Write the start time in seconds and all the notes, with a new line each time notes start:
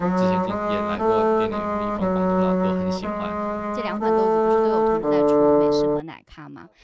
0.00 F#3
0.48 G#3
0.98 A3
1.50 G#3
2.00 F#3
3.02 G#3
4.00 A3
5.01 D3